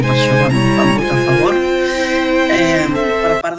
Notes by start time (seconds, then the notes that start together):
0.00 G#3 D#4 C5 G#5
0.49 G3 E4 C#5 A#5
0.98 G#3 F4 C5 G#5
1.25 A#3
1.47 C4 G5
1.95 E4
2.92 A4 E5